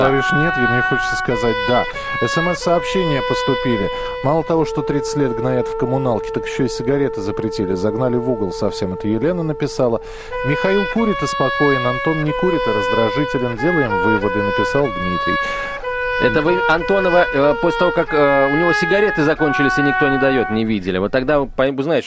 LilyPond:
\new Staff \with { instrumentName = "oboe" } { \time 4/4 \tempo 4 = 93 fis'2 b'4 cis''4 | b'2. a'4~ | a'1~ | a'1 |
b'4 cis''2 b'4~ | b'4 gis'8 ais'8 b'4 cis''4~ | cis''8 b'4 ais'8 b'4 ais'4 | gis'2 fis'2 | }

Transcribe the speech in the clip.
говоришь нет, мне хочется сказать да. СМС-сообщения поступили. Мало того, что 30 лет гноят в коммуналке, так еще и сигареты запретили, загнали в угол совсем. Это Елена написала. Михаил курит и спокоен, Антон не курит и раздражителен. Делаем выводы, написал Дмитрий. Это вы Антонова э, после того, как э, у него сигареты закончились и никто не дает, не видели. Вот тогда вы узнаете,